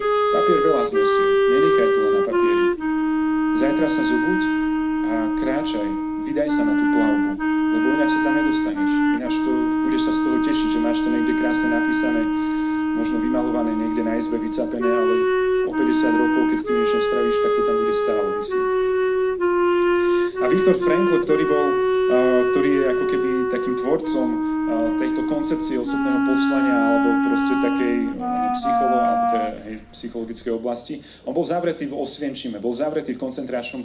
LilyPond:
\new Staff \with { instrumentName = "clarinet" } { \time 4/4 \tempo 4 = 65 gis'4 g'4. f'8 dis'4~ | dis'2. d'4 | dis'4. d'8 dis'2~ | dis'1 |
fis'4 dis'4 gis'2 | fis'4 f'4 fis'8 f'8 fis'4~ | fis'2 dis'2 | cis'2~ cis'8 b8 ais4 | }